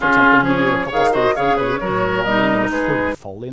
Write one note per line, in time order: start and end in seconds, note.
0.00 0.88 C#4
0.00 0.42 C#4
0.00 0.44 F4
0.00 0.46 G#4
0.42 0.87 F3
0.42 0.86 G#4
0.42 0.91 C#5
0.86 1.36 D#3
0.86 1.11 G#4
0.86 1.09 C#5
0.86 1.14 F5
1.11 1.34 F#4
1.11 1.34 C5
1.11 1.35 D#5
1.35 1.80 C#3
1.35 1.80 G#4
1.35 1.56 C#5
1.35 1.58 F5
1.56 1.79 B4
1.56 2.23 C#5
1.80 2.25 F#3
1.80 2.26 F#4
1.80 2.70 A#4
2.23 2.70 G3
2.23 3.15 D#4
2.23 2.68 D#5
2.70 3.15 G#3
2.70 3.15 G#4
2.70 3.15 B4